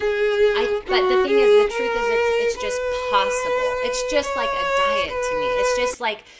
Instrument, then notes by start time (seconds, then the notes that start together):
violin
0.00 G#4
0.88 F#4
1.27 G#4
1.69 A#4
2.55 B4
4.23 C#5
5.09 B4